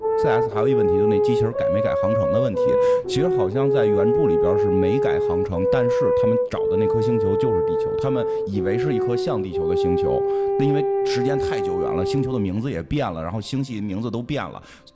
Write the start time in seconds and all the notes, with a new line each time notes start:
0.00 A4
0.51 G#4
1.52 C#5
2.53 B4
3.04 F#4
3.51 G#4
5.51 B4
6.54 A4
8.53 F#4
9.51 G4